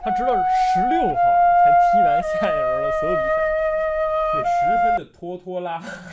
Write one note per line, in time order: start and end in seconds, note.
0.00 1.11 F#5
1.11 2.21 F5
2.21 4.43 D#5
4.43 4.97 F5